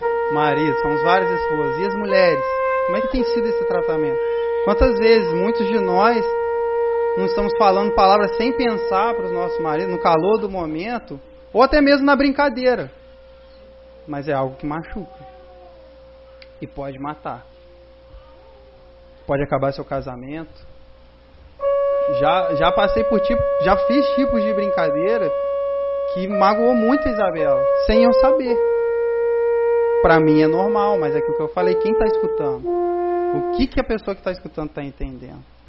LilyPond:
\new Staff \with { instrumentName = "horn" } { \time 4/4 \tempo 4 = 57 ais'2 c''4 ais'4~ | ais'1~ | ais'2 c''2~ | c''1~ |
c''1~ | c''8 cis''2.~ cis''8~ | cis''4 dis''4 cis''8 c''8 ais'4~ | ais'2 a'4 f'4 | }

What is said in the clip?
maridos, somos várias esposas. E as mulheres? Como é que tem sido esse tratamento? Quantas vezes muitos de nós não estamos falando palavras sem pensar para os nossos maridos, no calor do momento, ou até mesmo na brincadeira. Mas é algo que machuca e pode matar. Pode acabar seu casamento. Já, já passei por tipo, já fiz tipos de brincadeira que magoou muito a Isabela, sem eu saber. Para mim é normal, mas é aquilo que eu falei, quem está escutando? O que, que a pessoa que está escutando está entendendo?